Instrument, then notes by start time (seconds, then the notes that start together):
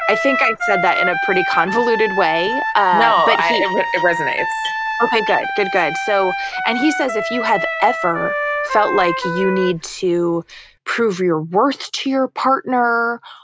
trumpet
0.00 E5
0.60 F5
1.12 G5
1.66 A5
2.75 A#5
4.36 A5
5.42 G5
6.51 F#5
7.07 E5
8.14 D5
8.69 C5
9.21 B4